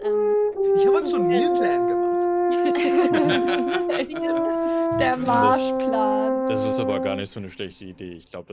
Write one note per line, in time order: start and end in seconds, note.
0.00 0.52 G#4
0.55 1.03 G4
1.03 4.11 F4
4.11 5.14 E4
5.20 7.26 C4